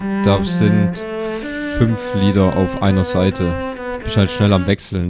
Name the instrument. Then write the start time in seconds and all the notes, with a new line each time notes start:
cello
0.00 G3
0.46 F3
0.95 A3
1.42 D4
1.89 B3
2.36 C4
2.85 B3
3.31 C4
3.76 B3
4.02 A3
4.25 B3
4.51 C#4